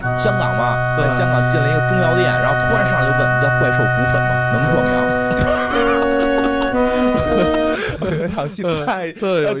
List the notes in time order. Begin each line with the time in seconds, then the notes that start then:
0.00 B2 B3 F#4 D#5
4.65 B3
5.70 A#3 C#4 C#5
6.71 B3 D#5
7.25 A#3 D#4